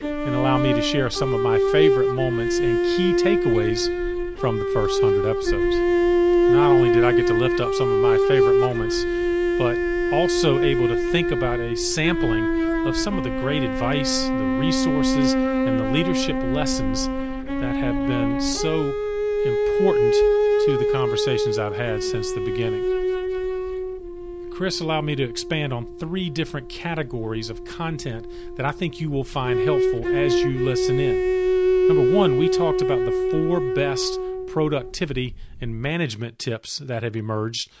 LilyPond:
\new Staff \with { instrumentName = "viola" } { \time 4/4 \tempo 4 = 55 d'4 g'4 f'2 | g'4 f'2 g'4 | f'2. e'4 | c'1 |
cis'4 gis'2. | fis'2 f'2~ | f'2. fis'8 f'8 | fis'1 | }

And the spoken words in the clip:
and allow me to share some of my favorite moments and key takeaways from the first 100 episodes not only did I get to lift up some of my favorite moments, but also able to think about a sampling of some of the great advice, the resources, and the leadership lessons that have been so important to the conversations I've had since the beginning. Chris allowed me to expand on three different categories of content that I think you will find helpful as you listen in. Number one, we talked about the four best productivity and management tips that have emerged